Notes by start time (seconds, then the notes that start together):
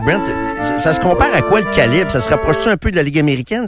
0.00 C#4 E4 A4 A5
0.56 D4 F5
0.81 C4 E4
1.09 A#3 F4 D5
1.37 A3
1.62 G3 A#4 E5
2.17 A3 A4 C#5
2.42 G4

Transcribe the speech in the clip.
Brent, ça se compare à quoi le calibre? Ça se rapproche-tu un peu de la Ligue américaine?